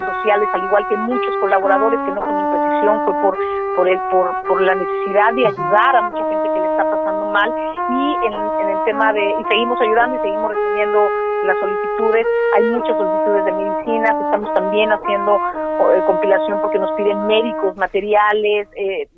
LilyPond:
\new Staff \with { instrumentName = "trombone" } { \time 4/4 \tempo 4 = 108 fis'2 g'4 cis'4 | d'2 g'4 fis'4 | g'2 f'4 dis'4~ | dis'2 f'4 dis'4 |
cis'8 dis'8 f'4 dis'4 gis'4~ | gis'2 ais'4 dis'4~ | dis'4 d'4 dis'4 f'4 | dis'1 | }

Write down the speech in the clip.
sociales, al igual que muchos colaboradores, que no fue una imposición, fue por por el por por la necesidad de ayudar a mucha gente que le está pasando mal. Y en, en el tema de y seguimos ayudando y seguimos recibiendo las solicitudes, hay muchas solicitudes de medicinas, estamos también haciendo compilación porque nos piden médicos, materiales, eh,